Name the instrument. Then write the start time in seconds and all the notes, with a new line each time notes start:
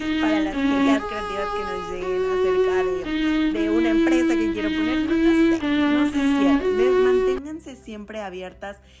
viola
0.00 D#4
0.53 C#4
0.98 G#4
2.01 F#4
3.04 D#4
3.55 E4
4.56 D#4
5.08 E4
5.60 D4
6.13 C#4
6.60 F#4